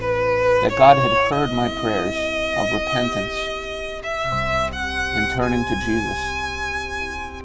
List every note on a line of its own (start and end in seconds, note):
0.00 0.67 B4
0.69 1.32 C#5
1.32 4.01 D#5
4.03 4.70 E5
4.72 5.39 F#5
5.42 7.41 G#5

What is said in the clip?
that God had heard my prayers of repentance and turning to Jesus.